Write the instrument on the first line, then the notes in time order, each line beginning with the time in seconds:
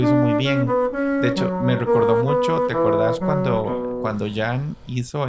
bassoon
0.00 D4
0.43 C#4
0.66 B3
0.92 C#4
1.35 F#3
1.85 A#3
2.25 B3
2.71 E3
3.20 F#3
3.63 B2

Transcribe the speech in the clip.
hizo muy bien. De hecho, me recordó mucho, ¿te acordás cuando, cuando Jan hizo